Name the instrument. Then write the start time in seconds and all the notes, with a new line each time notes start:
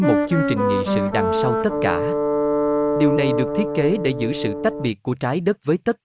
bassoon
0.01 D4
0.30 C#4
0.56 B3
0.84 G3
1.11 A3
1.66 D3